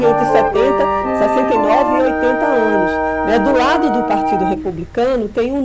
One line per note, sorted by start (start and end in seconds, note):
0.00 0.27 A#3
0.00 0.51 D4
0.00 0.25 D5
0.00 0.53 G5
0.25 0.50 A3
0.25 0.51 C5
0.50 1.01 G3
0.50 1.53 G4
0.50 1.03 D5
0.50 1.04 A#5
1.02 1.53 C4
1.02 1.53 D#5
1.02 2.03 A5
1.53 1.80 D4
1.53 2.03 F4
1.53 2.01 D5
1.80 4.60 D#4
2.01 4.57 D#4
2.01 4.56 A#4
2.01 3.56 G5
3.57 4.08 F#5
4.08 4.58 G5